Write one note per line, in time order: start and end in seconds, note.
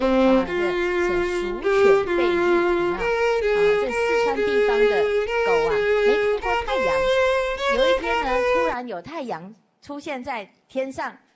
0.00 0.45 C4
0.47 1.61 F4
1.63 2.06 G4
2.06 2.98 F4
2.98 3.41 A#4
3.41 3.87 G#4
3.88 4.34 A#4
4.35 5.26 G#4
5.26 5.70 A#4
5.70 6.38 G#4
6.41 6.64 A#4
6.67 7.57 C5
7.57 7.76 C#5
7.76 7.99 C5
8.02 8.25 A#4
8.26 8.72 B4